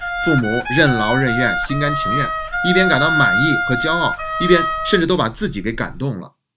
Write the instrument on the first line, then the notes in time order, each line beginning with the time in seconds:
oboe
0.00 F5
0.42 F#5
0.65 G#5
0.85 F#5
1.25 F5
1.68 D#5
2.51 F5
4.17 D#5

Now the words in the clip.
父母任劳任怨、心甘情愿，一边感到满意和骄傲，一边甚至都把自己给感动了。